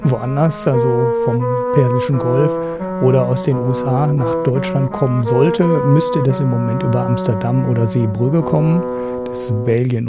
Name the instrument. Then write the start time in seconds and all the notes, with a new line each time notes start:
bassoon
0.00 G#3
0.71 A#3
1.38 B3
2.11 E3
2.78 F#3
3.49 B2
4.16 E3
4.53 F#3
4.89 G#3
5.24 A#3
5.59 B3
6.27 F#3
8.37 B2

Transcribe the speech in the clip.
woanders, also vom Persischen Golf oder aus den USA nach Deutschland kommen sollte, müsste das im Moment über Amsterdam oder Seebrügge kommen. Das sind Belgien